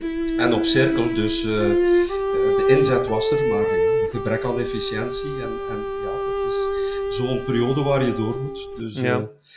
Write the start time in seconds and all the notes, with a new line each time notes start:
0.01 E4
1.58 F4
2.08 G4
3.08 A4
4.13 G4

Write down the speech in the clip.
en op Cirkel. Dus de inzet was er, maar ja, gebrek aan efficiëntie. En, en ja, dat is zo'n periode waar je door moet. Dus ja